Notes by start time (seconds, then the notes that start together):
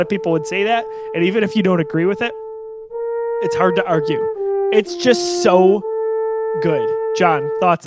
0.00 A4
2.90 A#4
3.89 A4
4.35 G4
4.85 F4
5.80 A4